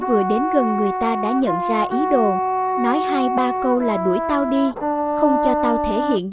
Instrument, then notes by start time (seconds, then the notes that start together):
trombone
0.00 F#4
1.45 F4
1.90 F#4
3.78 E4
4.80 D4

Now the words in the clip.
vừa đến gần người ta đã nhận ra ý đồ, nói hai ba câu là đuổi tao đi, không cho tao thể hiện